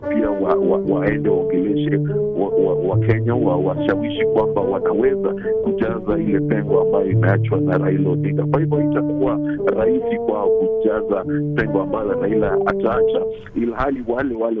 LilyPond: \new Staff \with { instrumentName = "tuba" } { \time 4/4 \tempo 4 = 144 d'4 g4 d4 a4 | d4 gis4 a4 a,4 | d4 d'4 a4 b8 a8 | g4 a8 g8 fis8 e8 d4 |
a4 a,4 d2~ | d4 d'2 g8 a8 | ais4 a2 d4 | d'8 cis'8 b8 a8 g4 a4 | }